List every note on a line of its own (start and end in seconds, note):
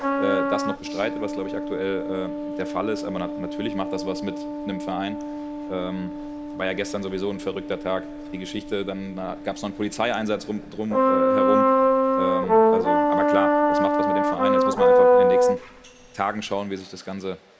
0.00 0.77 C#4
0.77 10.90 D4
10.92 12.46 C4
12.46 12.83 A3
12.83 14.37 D4
14.37 14.76 C4
14.78 15.56 B3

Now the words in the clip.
äh, das noch bestreitet, was, glaube ich, aktuell äh, der Fall ist. Aber nat natürlich macht das was mit einem Verein. Ähm, war ja gestern sowieso ein verrückter Tag. Die Geschichte, dann gab es noch einen Polizeieinsatz rum, drum äh, herum. Ähm, also, aber klar, das macht was mit dem Verein. Jetzt muss man einfach in den nächsten Tagen schauen, wie sich das Ganze